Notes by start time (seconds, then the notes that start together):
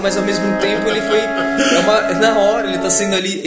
0.00 C4 D#4 G#4
0.06 D#5
0.92 C#4 E5
2.75 A4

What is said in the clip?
mas ao mesmo tempo ele foi é uma, na hora ele está sendo ali